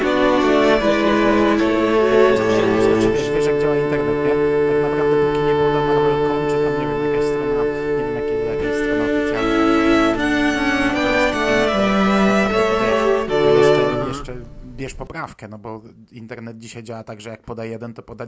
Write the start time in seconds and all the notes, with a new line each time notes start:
0.00 B3 D4 F#4 D5
0.42 A3
0.79 G#3 E4 B4
1.57 A3 A4 C#5
1.98 F#4
2.35 A2 G4
3.13 D3 F#4 D5
8.61 D4
9.35 C#4 E4 E5
10.16 D4 F#5
10.54 C#4
10.93 B3 D5 G5
11.32 A3 F#5
11.67 G3 B4 E5
12.47 A3 A4 C#5
12.87 G4
13.26 D3 F#4 A4 D5